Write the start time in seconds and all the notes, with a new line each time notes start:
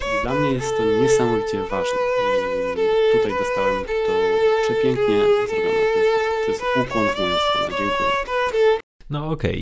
0.00 C#5
0.28 B4
0.59 A4
1.69 B4
2.75 A4
3.29 B4
3.87 A4
4.95 G#4
5.48 A4
6.59 B4
6.90 C#5
7.14 D5
7.70 C#5
8.26 B4
8.52 A4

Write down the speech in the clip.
Dla mnie jest to niesamowicie ważne i tutaj dostałem to przepięknie zrobione. To jest, to jest ukłon w moją stronę. Dziękuję. No okej, okay.